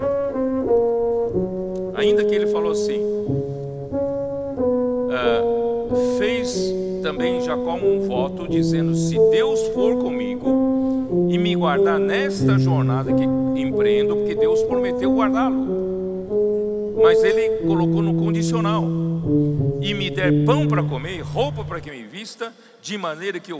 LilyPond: \new Staff \with { instrumentName = "tuba" } { \time 4/4 \tempo 4 = 92 cis'8 c'8 ais4 fis4 gis4~ | gis4 cis4 cis'4 b4 | ais4 b4 fis4 b4 | g8 fis8 e4 a4 b4 |
c'4 f4 g4 c4 | c'4 gis4 a8 b8 c'4 | fis4 gis4 a4 e4~ | e4. d8 cis4 d4 | }